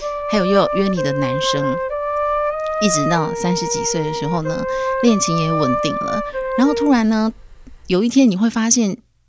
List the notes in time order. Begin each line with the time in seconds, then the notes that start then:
0.00 D5
0.95 C5
1.89 D5
2.50 D#5
3.13 A#4
4.44 C5
5.05 D5
6.33 C5
6.63 A#4